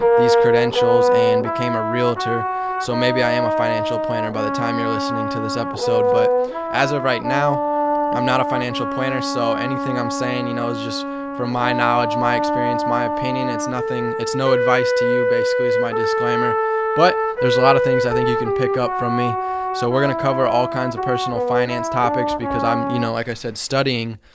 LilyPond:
\new Staff \with { instrumentName = "trombone" } { \time 4/4 \tempo 4 = 83 ais4 b4 e'4 fis'4 | dis'2 cis'2 | b4 e'4 d'2 | cis'1 |
d'2. a'4 | b'2 a'2 | b'4 a'8 g'8 fis'4. e'8~ | e'4 fis'8 b8 e'8 d'8 cis'4 | }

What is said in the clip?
these credentials and became a realtor. So maybe I am a financial planner by the time you're listening to this episode, but as of right now, I'm not a financial planner, so anything I'm saying, you know, is just from my knowledge, my experience, my opinion. It's nothing, it's no advice to you, basically, is my disclaimer. But there's a lot of things I think you can pick up from me. So we're going to cover all kinds of personal finance topics because I'm, you know, like I said, studying